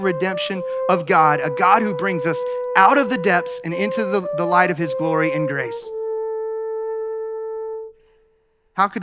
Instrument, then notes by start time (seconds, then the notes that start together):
horn
0.00 C5
0.26 D5
0.53 C5
1.06 B4
3.69 C5
4.21 D5
4.78 C5
5.55 A#4
5.83 A4